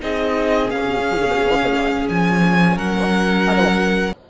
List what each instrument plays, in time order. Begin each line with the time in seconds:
0.00 cello C4, viola D#4, violin G#4 D#5
0.68 viola C#4, cello C#4, violin F5
2.09 cello F3, violin G#5
2.76 cello F#3, violin A#4 F#5